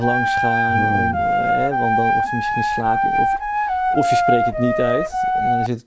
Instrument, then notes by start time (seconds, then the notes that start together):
flute
0.00 G5
1.12 F5
1.70 G5
2.25 G#5
2.81 G5
3.39 G#5
3.67 F#5
3.94 F5
4.51 D#5
5.10 F#5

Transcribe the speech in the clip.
langs gaan. Hmm. Om, eh, hè, want dan, of misschien slaap je. Of, of je spreekt het niet uit. En dan zit